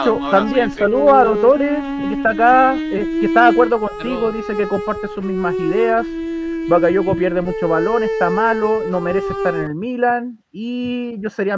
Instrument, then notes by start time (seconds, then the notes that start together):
viola
0.00 C#4
0.77 G#3
1.52 C#4
2.28 D#4
2.99 E4
3.71 G#4
5.22 F#4
5.97 E4
7.45 A4
8.92 G4